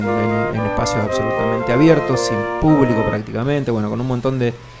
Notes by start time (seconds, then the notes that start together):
0.00 A#3 F4 D5 F5
0.28 D#5
0.54 B3 D4 D5 G5
0.83 F5
1.05 C4 G4 C5 D#5
1.35 A#3
1.58 A3 F4 F5
1.86 D#5
2.11 A#3 D5
2.40 A#4
2.63 C4 D#4 D#5
2.91 A4